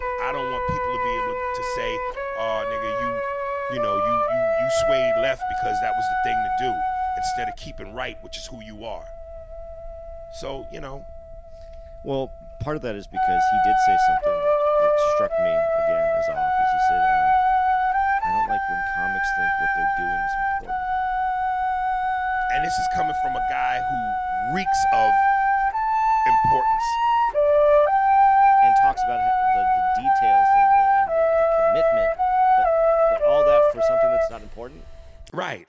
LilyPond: \new Staff \with { instrumentName = "flute" } { \time 4/4 \tempo 4 = 56 b'2 cis''4. d''8 | e''4 fis''2 e''4~ | e''1~ | e''16 fis''4 d''4 e''4 fis''8.~ |
fis''8. g''16 a''16 g''2 fis''8.~ | fis''2. g''4 | a''4 ais''8 d''8 g''4 fis''4 | g''4 e''4 fis''8 e''8 d''8 e''8 | }